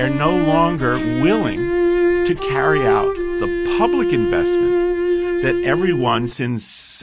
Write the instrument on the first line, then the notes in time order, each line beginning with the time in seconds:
viola
0.00 D4
0.79 D#4
1.55 F4
2.38 G4
3.15 F4